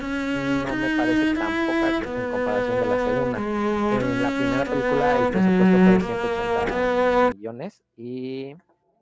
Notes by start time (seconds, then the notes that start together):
0.00 C#4
0.69 D#4
1.35 E4
2.04 B3
3.36 G#3
4.01 C#4
4.65 B3
5.33 F#3
6.00 A#3
6.69 B3